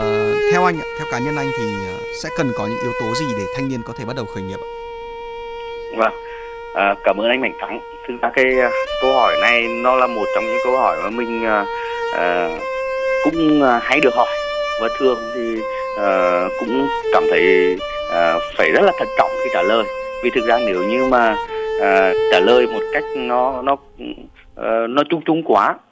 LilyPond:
\new Staff \with { instrumentName = "violin" } { \time 4/4 \tempo 4 = 81 gis'4 ais'2 b'4~ | b'4 ais'2.~ | ais'2.~ ais'8 c''8 | d''4 c''2 ais'4~ |
ais'4 c''4 d''2~ | d''4 c''4. ais'8 a'4 | d''4 c''2~ c''8 d''8 | c''8 ais'8 a'2. | }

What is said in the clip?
theo anh theo cá nhân anh thì sẽ cần có những yếu tố gì để thanh niên có thể bắt đầu khởi nghiệp ạ? Vâng, à, cảm ơn anh Mạnh Thắng. Thực ra cái uh, câu hỏi này nó là một trong những câu hỏi mà mình uh, uh, cũng uh, hay được hỏi. Và thường thì uh, cũng cảm thấy uh, phải rất là thận trọng khi trả lời. Vì thực ra nếu như mà uh, trả lời một cách nó nó uh, nó chung chung quá